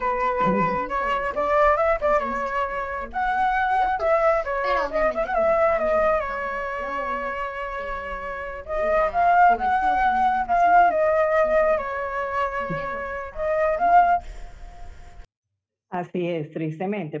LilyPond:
\new Staff \with { instrumentName = "flute" } { \time 4/4 \tempo 4 = 135 b'2 cis''4 d''4 | e''8 d''8 cis''2 fis''4~ | fis''4 e''4 cis''4 dis''8 e''16 fis''16 | e''4 dis''4 cis''2~ |
cis''2.~ cis''8 dis''8~ | dis''8 f''4 fis''2 f''8~ | f''8 dis''2 cis''4.~ | cis''2 dis''4 f''4 | }